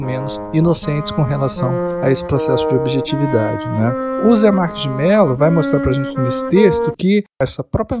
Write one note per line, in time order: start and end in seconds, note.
0.01 0.78 G#2
0.81 1.55 G#3
1.55 2.31 F3
2.31 3.06 D#3
3.06 3.83 D#4
3.85 4.62 C4
4.62 5.36 G#3
5.36 6.13 C#4
6.14 6.52 C4
6.53 6.92 A#3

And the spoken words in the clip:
menos inocentes com relação a esse processo de objetividade. Né? O Zé Marques de Mello vai mostrar para a gente nesse texto que essa própria